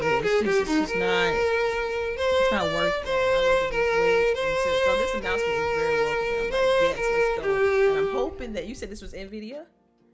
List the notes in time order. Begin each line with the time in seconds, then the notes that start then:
0.00 A#4
0.22 G#4
0.45 G4
0.66 D#4
0.87 A#4
2.16 C5
2.59 D5
3.05 C5
3.70 A#4
4.34 C5
5.21 A#4
6.50 C5
6.96 A#4
7.42 G4